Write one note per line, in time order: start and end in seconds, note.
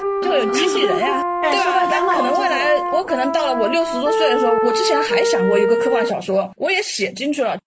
0.00 1.00 G4
1.00 3.04 F4
3.07 4.05 E4
4.05 5.07 A4
5.08 6.10 A#4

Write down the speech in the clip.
就会有机器人呀，哎对吧？说到养老可能未来我可能到了我六十多岁的时候，我之前还想过一个科幻小说，我也写进去了。